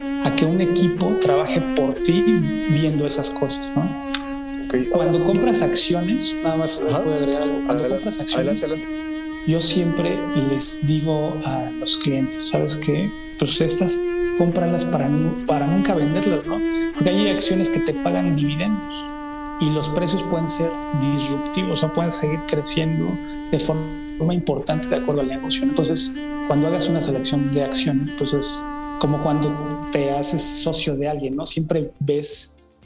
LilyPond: \new Staff \with { instrumentName = "viola" } { \time 4/4 \tempo 4 = 62 cis'8 f'8 fis'8 c'8 f'8 dis'8 cis'4~ | cis'4 f'4 dis'4 cis'4 | dis'2 d'4 dis'4~ | dis'2 f'4 b4 |
cis'8 d'8 e'8 d'8 e'8 cis'8 d'4~ | d'1~ | d'4. b8 c'4 d'4 | c'4 d'2. | }